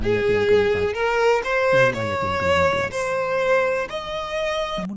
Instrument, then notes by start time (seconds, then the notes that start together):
violin
0.03 G#4
0.93 A#4
1.43 C5
1.93 C#5
2.91 C5
3.89 D#5